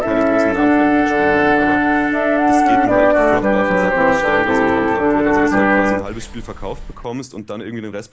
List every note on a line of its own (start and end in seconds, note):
0.00 0.55 C#4
0.00 0.54 E4
0.00 2.87 A4
0.00 0.53 E5
0.54 1.07 D4
0.54 3.93 D4
0.54 2.11 F#5
1.08 2.10 D3
2.10 2.62 D4
2.10 2.37 E5
2.37 2.87 F#5
2.64 2.87 C#4
2.87 3.13 B3
2.87 3.13 G4
2.87 3.39 D5
3.13 3.40 A3
3.13 3.39 F#4
3.40 3.66 G3
3.40 5.23 G4
3.40 3.89 B4
3.67 3.94 F#3
3.89 4.21 E3
3.89 4.19 C4
3.89 4.15 C5
4.18 4.44 D3
4.18 4.44 D4
4.18 4.45 B4
4.44 4.96 C3
4.44 4.96 E4
4.44 5.51 A4
4.97 5.49 D3
4.97 6.04 D4
5.23 5.49 F#4
5.50 6.02 G3
5.50 6.02 G4
5.50 6.05 B4